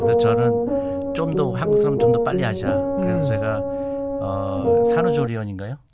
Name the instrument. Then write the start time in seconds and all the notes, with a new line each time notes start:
tuba
0.00 A#3
0.66 C#4
1.32 F#3
1.64 G#3
1.98 A#3
2.31 F#3
2.65 C#4
4.64 A#3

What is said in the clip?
그래서 저는 좀 더 한국 사람 좀 더 빨리 하자. 그래서 음. 제가 어 산후조리원인가요?